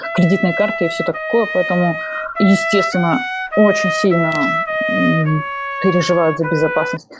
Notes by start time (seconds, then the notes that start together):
0.02 E5
1.13 D#5
2.35 E5
2.92 F#5
3.51 D#5
4.10 E5
4.66 D#5
5.25 C#5
6.42 B4